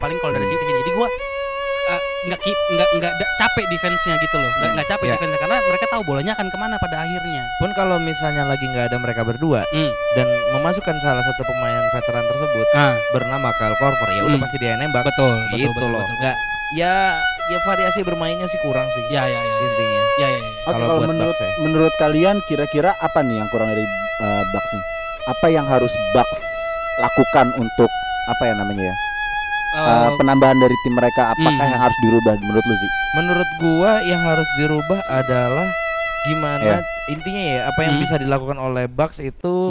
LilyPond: \new Staff \with { instrumentName = "violin" } { \time 4/4 \tempo 4 = 50 b'4 cis''4 d''8 fis''8 e''4 | cis''4 fis''2. | d''4 fis''8 e''8 d''4 e''4 | fis''4 gis''4 fis''8 e''8 dis''4 |
cis''4 dis''2 e''4~ | e''4 dis''4 e''4 fis''4 | gis''4 b''8. a''4~ a''16 g''4 | fis''4 e''2 fis''4 | }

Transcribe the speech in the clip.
paling kalau dari sini ke sini. Jadi gua nggak keep nggak nggak da- capek defense-nya gitu loh. Nggak nggak capek Iya. defense-nya karena mereka tahu bolanya akan ke mana pada akhirnya. Pun kalau misalnya lagi nggak ada mereka berdua Hmm. dan memasukkan salah satu pemain veteran tersebut Ah. bernama Kyle Korver ya udah Hmm. pasti dia nembak. Betul, betul, gitu betul, loh. betul, Nggak ya ya variasi bermainnya sih kurang sih Ya ya ya. ya. intinya. Ya ya ya. ya. Oke, Kalau menurut ya. menurut kalian kira-kira apa nih yang kurang dari uh, Bucks nih? Apa yang harus Bucks lakukan untuk apa ya namanya ya? uh, penambahan dari tim mereka apakah hmm. yang harus dirubah menurut lu sih? Menurut gua yang harus dirubah adalah gimana yeah. intinya ya apa yang hmm. bisa dilakukan oleh Bucks itu